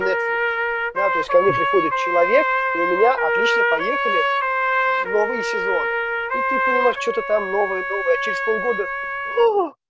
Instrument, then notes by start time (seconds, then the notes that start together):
trumpet
0.00 A#4
0.95 C5
1.28 C#5
1.90 C5
3.16 A#4
3.79 C#5
4.41 C5
5.05 A#4
6.30 C5
6.95 C#5